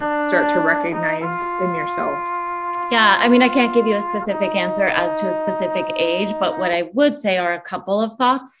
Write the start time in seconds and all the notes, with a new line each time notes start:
0.00 D4
0.92 D#4
1.21 F4
4.28 D#4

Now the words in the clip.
start to recognize in yourself? Yeah, I mean, I can't give you a specific answer as to a specific age, but what I would say are a couple of thoughts.